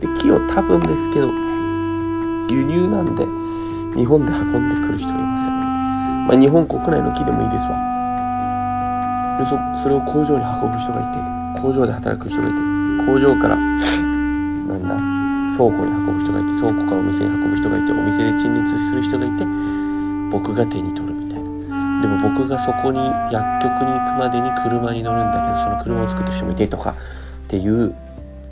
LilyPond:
\new Staff \with { instrumentName = "clarinet" } { \time 4/4 \tempo 4 = 72 e'1~ | e'4 d'4 c'2 | b1~ | b2~ b8. d'4~ d'16~ |
d'4.~ d'16 cis'4 d'4~ d'16~ | d'1~ | d'2 cis'4 b8 ais8 | b2 ais4 fis4 | }